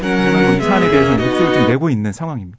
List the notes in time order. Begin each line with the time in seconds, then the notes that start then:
0.00 F#3 C#4 A#4 F#5
0.59 G#3 B3 G#4 E5
0.89 A#3 C#4
1.17 B3 D#4 F#4 D#5